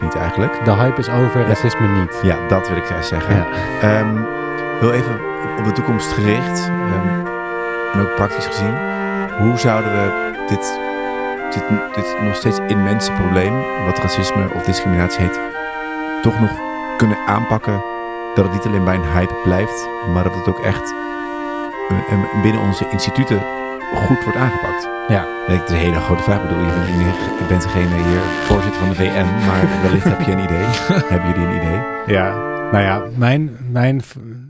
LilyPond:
<<
  \new Staff \with { instrumentName = "trumpet" } { \time 4/4 \tempo 4 = 58 ais'4. c''8 d''4 dis''4 | d''4 c''2 d''4 | e''4 f''4 g''4 f''8 dis''8 | d''4 dis''4 f''4 g''4 |
a''4 ais''2.~ | ais''2. a''4 | g''2 a''2 | g''4 f''4 e''4 d''4 | }
  \new Staff \with { instrumentName = "trumpet" } { \time 4/4 f'4 g'8 a'8 ais'4. a'8 | ais'2 a'4 ais'4~ | ais'4 c''4 g'4. c''8 | b'4 c''4 ais'2 |
c''4 d''2.~ | d''4 c''4 e''4 c''4 | d''4 c''8 ais'8 a'4 d''4 | ais'4 a'2. | }
  \new Staff \with { instrumentName = "saxophone" } { \time 4/4 d'4 dis'4 f'4 dis'4 | f'4 g'4 f'2 | g'4 f'4 d'4 dis'8 f'8 | g'2 f'4 dis'4~ |
dis'4 f'2.~ | f'4 g'2 f'4~ | f'4 dis'4 e'4 f'4 | d'4 cis'8 d'4 cis'8 f'4 | }
  \new Staff \with { instrumentName = "cello" } { \time 4/4 ais4 dis4 ais,4 c4 | d4 dis4 f4 ais4 | a8 g8 a4 b4 c'4 | g4 c'4 d'4 dis'4 |
c'4 ais2. | d'4 e'4 c'4 f'4 | ais4 c'4 cis'4 d'4 | g4 a2 d4 | }
>>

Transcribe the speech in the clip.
niet eigenlijk. De hype is over, racisme niet. Ja, dat wil ik eh, zeggen. Ja. Ehm, heel even op de toekomst gericht ehm, en ook praktisch gezien. Hoe zouden we dit, dit, dit nog steeds immense probleem, wat racisme of discriminatie heet, toch nog kunnen aanpakken dat het niet alleen bij een hype blijft, maar dat het ook echt eh, binnen onze instituten goed wordt aangepakt? Ja, het is een hele grote vraag. Ik bedoel, je bent, je bent degene hier voorzitter van de VN, maar wellicht heb je een idee. Hebben jullie een idee? ja. Nou ja, mijn, mijn,